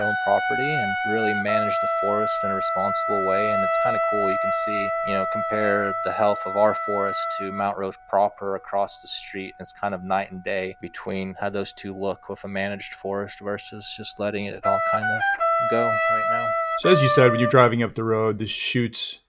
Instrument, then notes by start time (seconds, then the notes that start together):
trumpet
0.00 F#5
1.47 E5
7.67 F#5
14.63 E5
15.01 F#5
15.19 G5
15.39 E5
16.83 D5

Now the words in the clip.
own property and really manage the forest in a responsible way. And it's kind of cool. You can see, you know, compare the health of our forest to Mount Rose proper across the street. It's kind of night and day between between how those two look with a managed forest versus just letting it all kind of go right now. So as you said, when you're driving up the road, the chutes